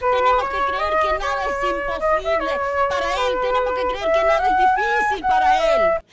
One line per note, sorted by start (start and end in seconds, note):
0.01 0.40 B4
0.40 0.78 C#5
0.78 1.18 D#5
1.22 2.00 C#5
2.00 2.20 D#5
2.24 2.39 E5
2.39 3.16 C#5
3.16 3.96 B4
4.01 4.39 E5
4.39 4.76 F#5
4.76 5.16 G#5
5.21 5.59 F#5
5.59 5.99 E5